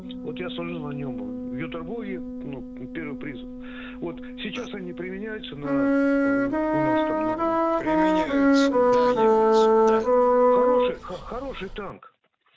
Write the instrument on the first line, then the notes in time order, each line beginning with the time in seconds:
bassoon
0.00 B3
5.62 C#4
6.50 D#4
7.37 E4
7.85 D#4
8.26 C#4
8.70 B3
9.15 A3
10.03 B3